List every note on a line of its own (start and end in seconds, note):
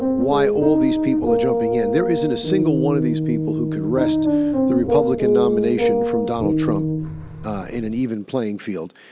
0.00 0.29 C4
0.29 0.59 G#3
0.61 1.21 D#4
1.25 2.43 A#3
2.43 3.95 D#3
3.96 4.24 D#4
4.24 4.53 D4
4.53 4.83 C4
4.88 5.18 A#3
5.18 5.77 G#3
5.77 6.38 A#3
6.40 7.01 D#3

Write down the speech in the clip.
why all these people are jumping in. There isn't a single one of these people who could wrest the Republican nomination from Donald Trump uh, in an even playing field.